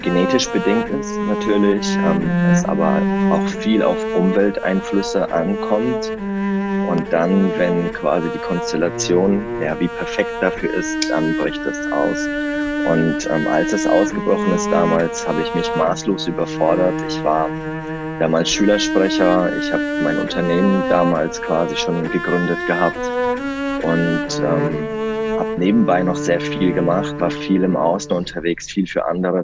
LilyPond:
\new Staff \with { instrumentName = "cello" } { \time 4/4 \tempo 4 = 68 c'8 ais8 gis4 g8 f8 g4 | a4 ais4 a4 g4 | a4 ais4 ais,4 ais4 | dis'4 d'2 dis'4 |
gis4 ais4 dis2~ | dis4 dis'4 d'4 c'4 | ais4 f'4 b8 cis'8 d'8 d8 | a4 d2. | }